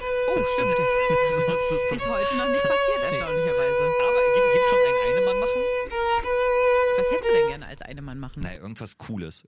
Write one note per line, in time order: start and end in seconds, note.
0.00 1.96 B4
1.99 3.26 C#5
3.26 5.87 B4
5.90 6.23 A#4
6.23 7.21 B4
7.22 7.54 A#4